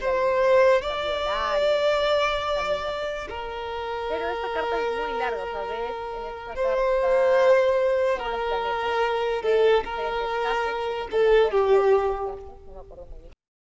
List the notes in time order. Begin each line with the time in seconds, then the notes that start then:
0.00 C5
0.81 D5
3.29 A#4
6.55 C5
8.19 A#4
9.42 A4
9.84 A#4
11.11 A4
11.51 G4